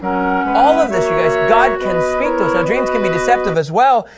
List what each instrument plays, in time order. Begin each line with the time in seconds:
0.00 bassoon F#3, clarinet C#4, oboe A#4, flute F#5
0.44 bassoon G#3, oboe B4
0.86 bassoon A#3, clarinet F#4, oboe C#5, flute E5
1.78 bassoon B3, oboe B4, flute D#5
2.21 clarinet E4, oboe A#4, flute C#5
2.65 clarinet F#4, oboe B4, flute D#5